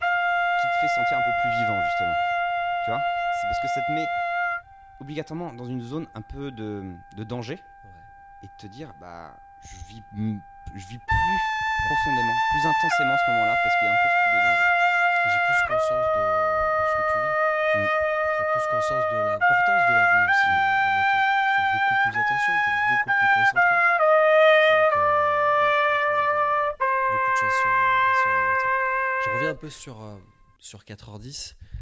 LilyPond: \new Staff \with { instrumentName = "trumpet" } { \time 4/4 \tempo 4 = 65 f''1~ | f''4 g''2.~ | g''1 | a''2 f''2~ |
f''4 dis''2.~ | dis''4 f''4 g''2 | gis''4 g''8 f''8 dis''4 d''4~ | d''4 c''2. | }